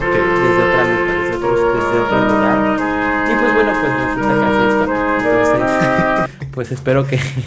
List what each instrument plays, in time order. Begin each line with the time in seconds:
0.00 bassoon F3, clarinet F4, oboe A4, flute C5
1.40 bassoon A#3, oboe A#4, flute C#5
1.74 bassoon G#3
2.07 bassoon G3, clarinet D#4, flute D#5
2.77 bassoon G#3, oboe G#4, flute C5
4.16 bassoon G3, oboe A#4, flute A#4
4.86 bassoon G#3, oboe G#4, flute C5
5.22 bassoon A#3, flute D5
5.57 bassoon C4, oboe G4, flute D#5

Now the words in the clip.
desde otra lupa, desde, otros, desde otro lugar. Y pues bueno, pues resulta que hace esto. Entonces, pues espero que,